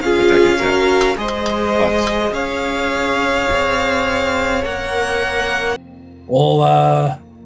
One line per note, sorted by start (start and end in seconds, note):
0.00 1.15 C#4
0.00 0.58 F4
0.00 0.58 G#4
0.00 1.16 F5
0.58 1.15 F#4
0.58 1.16 A#4
1.16 2.31 G#3
1.16 4.62 G#4
1.16 2.33 C5
1.16 2.33 D#5
2.31 3.46 C#4
2.31 5.76 C#5
2.31 4.64 F5
3.51 4.63 C4
4.62 5.76 A#3
4.62 5.76 A#4
4.62 5.76 F#5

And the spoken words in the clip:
that I can tell. But We'll uh,